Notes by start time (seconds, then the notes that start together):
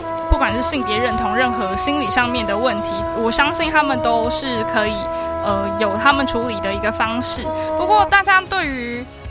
0.00 E4
0.74 F#4
2.22 E4
3.69 D#4
4.42 E4
7.39 D#4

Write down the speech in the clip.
不管是性别认同任何心理上面的问题，我相信他们都是可以呃有他们处理的一个方式。不过大家对于